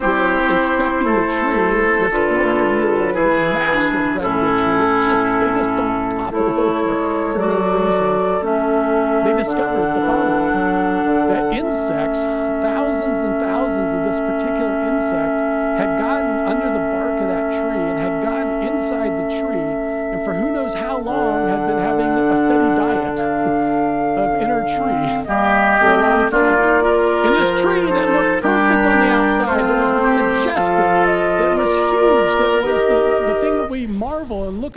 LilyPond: <<
  \new Staff \with { instrumentName = "flute" } { \time 4/4 \tempo 4 = 57 c''2 b'2 | a'2 cis''4 d''4 | e''4 fis''2 e''4~ | e''1~ |
e''1 | fis''2 f''2 | dis''4 d''4 c''4 ais'4 | c''4 f''8 dis''8 d''4 dis''4 | }
  \new Staff \with { instrumentName = "oboe" } { \time 4/4 g'4 a'2 gis'4 | e'2 a'2~ | a'1~ | a'1~ |
a'1~ | a'1 | g'4 f'8 ais'4 a'8 g'4 | f'8 g'8 a'4 ais'2 | }
  \new Staff \with { instrumentName = "clarinet" } { \time 4/4 e'2 f'4 e'8 d'8 | cis'2 e'4 fis'4 | cis'4 d'2 cis'4~ | cis'1~ |
cis'1 | d'2.~ d'8 c'8 | ais8 c'8 d'16 dis'16 f'4 dis'8 d'4 | c'4 f'2 g'4 | }
  \new Staff \with { instrumentName = "bassoon" } { \time 4/4 c'4 a4 d4 e4 | a,2 a8 gis8 fis4 | a4 d8 e8 fis8 d8 a4~ | a1~ |
a1 | d1 | g8 a8 ais4 f4 g4 | a4 f4 ais4 dis4 | }
>>